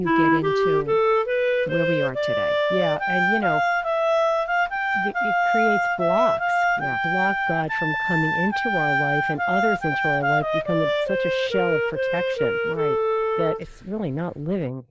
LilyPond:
\new Staff \with { instrumentName = "clarinet" } { \time 4/4 \tempo 4 = 141 e'4 g'4 a'4 b'4 | c''4 d''2 g''4 | f''4 e''4. f''8 g''4 | f''2 e''4 f''4 |
g''2 a''2 | g''2 f''4 g''4 | f''8 dis''8 d''4 c''4 ais'4 | c''4 ais'4 a'2 | }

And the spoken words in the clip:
you get into where we are today. Yeah, and you know, it creates blocks. Yeah. block God from coming into our life, and others into our life become such a shell of protection Right. that it's really not living,